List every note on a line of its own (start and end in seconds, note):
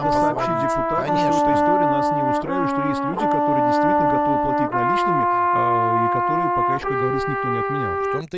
0.00 0.35 D4
0.39 1.05 E4
1.05 2.45 D4
2.46 3.16 C#4
3.19 4.71 D4
4.71 6.81 F4
6.83 8.21 G4